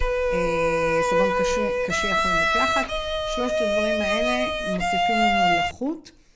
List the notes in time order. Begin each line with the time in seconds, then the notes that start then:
0.00 B4
1.89 E5
2.88 D#5
4.79 F5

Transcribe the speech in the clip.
אה, סבון קשיח למקלחת. שלושת הדברים האלה מוסיפים לנו לחות